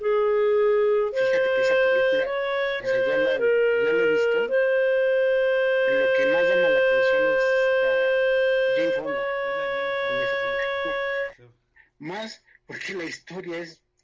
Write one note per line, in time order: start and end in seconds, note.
0.00 1.12 G#4
1.12 2.25 C5
2.25 2.82 C#5
2.83 3.39 C5
3.39 4.48 A#4
4.48 9.01 C5
9.04 11.31 C#5